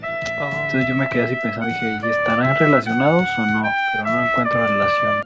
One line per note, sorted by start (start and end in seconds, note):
0.02 1.60 E5
1.60 2.01 F#5
2.02 2.42 D5
2.42 2.82 E5
2.85 3.63 F#5
3.63 4.04 G5
4.04 4.44 E5
4.44 5.23 D5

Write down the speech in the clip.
Oh. Entonces yo me quedé así pensando, dije, ¿y estarán relacionados o no? Pero no encuentro relación.